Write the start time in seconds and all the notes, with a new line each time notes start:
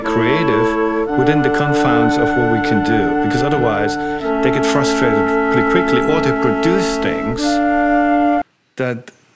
0.00 A3 E4 A4 C#5
1.06 D3 D4 F#5
4.20 A3 C#4 E5
7.36 D4
7.42 F5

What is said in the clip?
creative within the confines of what we can do. Because mm. otherwise, they get frustrated pretty quickly or they produce things that